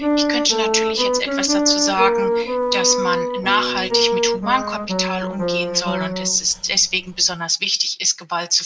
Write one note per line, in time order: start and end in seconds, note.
0.00 0.48 D4
0.48 0.95 A3
0.95 1.20 B3
1.25 1.46 C#4
1.46 1.95 D4
1.97 2.45 A#3
2.45 3.42 B3
3.42 3.89 B2
3.89 4.37 A#3
4.42 4.87 G#3
4.87 5.36 F#3
5.37 5.84 F3
5.84 6.33 F#3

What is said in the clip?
Ich könnte natürlich jetzt etwas dazu sagen, dass man nachhaltig mit Humankapital umgehen soll und es deswegen besonders wichtig ist, Gewalt zu